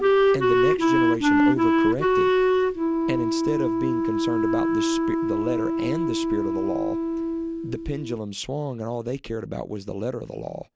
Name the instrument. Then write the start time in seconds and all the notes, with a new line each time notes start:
clarinet
0.00 G4
0.38 F#4
0.77 E4
1.20 D4
1.55 E4
1.99 F#4
2.72 E4